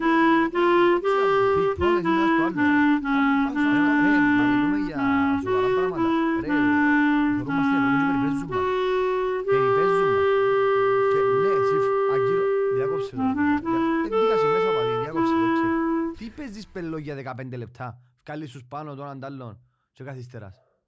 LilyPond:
\new Staff \with { instrumentName = "clarinet" } { \time 4/4 \tempo 4 = 119 e'4 f'4 g'4. f'8 | e'4 d'4 cis'4 d'4~ | d'4.~ d'16 cis'4 fis'4 e'16~ | e'8. d'2 cis'4~ cis'16~ |
cis'8. fis'2 g'4~ g'16~ | g'1~ | g'2 c'8 d'8 e'4 | a'2 e'2 | }